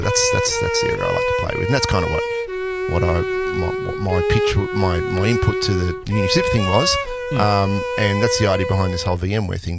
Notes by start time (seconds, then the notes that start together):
0.02 B4
0.48 A#4
0.97 B4
1.48 A#4
2.47 F#4
4.08 G#4
4.55 F#4
6.10 B4
6.57 C#5
7.05 B4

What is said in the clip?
That's that's that's the area I like to play with, and that's kind of what what I my, what my pitch my my input to the Unixip thing was, Hmm. um, and that's the idea behind this whole VMware thing.